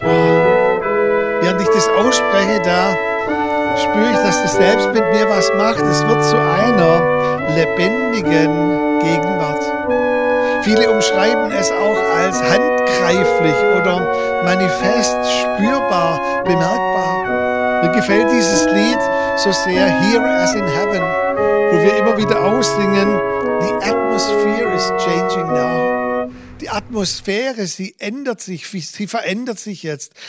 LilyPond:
<<
  \new Staff \with { instrumentName = "trumpet" } { \time 4/4 \tempo 4 = 73 e''4 b'4 cis''8 d''8 e''4 | fis''4 g''8 fis''8 e''4 d''4~ | d''4 e''4 fis''2 | gis''4 fis''4 e''4 dis''4 |
f''4 fis''4 gis''2 | ais''4 fis''4 gis''4 a''4 | gis''8 fis''8 e''4 dis''4 cis''4~ | cis''4 e''2 dis''4 | }
  \new Staff \with { instrumentName = "horn" } { \time 4/4 gis'8 a'8 b'4 a'2~ | a'4 d''8 b'8 cis''4 a'4 | b'4 a'2. | b'4 cis''4 a'4 b'4~ |
b'4 cis''4 dis''4 cis''4~ | cis''4 dis''4 b'4 cis''4 | dis''4 gis'8 cis''4 c''8 gis'4~ | gis'4 fis'8 gis'8 ais'4 b'4 | }
  \new Staff \with { instrumentName = "trombone" } { \time 4/4 b4 e'2. | d'2 a'8 g'8 fis'4~ | fis'4 e'4 d'2~ | d'4 e'8 d'8 e'8 fis'4. |
gis'4 fis'2 f'4 | fis'2 e'2 | dis'4 e'8 fis'8 gis'4 e'4~ | e'8 dis'8 cis'4 fis'2 | }
  \new Staff \with { instrumentName = "tuba" } { \time 4/4 e8 fis8 gis4 a8 b8 cis'4 | d'8 cis'8 b8 g8 a4 d4 | b4 cis'4 d'4 cis'4 | b4 a4 cis'4 b4 |
ais8 gis8 ais4 b4 cis'4 | fis4 b4 e'8 dis'8 cis'4 | c'4 cis'4 gis4 cis4 | cis'8 b8 ais8 gis8 fis4 b4 | }
>>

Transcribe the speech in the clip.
Wow. Während ich das ausspreche, da spüre ich, dass das selbst mit mir was macht. Es wird zu einer lebendigen Gegenwart. Viele umschreiben es auch als handgreiflich oder manifest, spürbar, bemerkbar. Mir gefällt dieses Lied so sehr, Here as in Heaven, wo wir immer wieder aussingen, The atmosphere is changing now. Die Atmosphäre, sie ändert sich, sie verändert sich jetzt.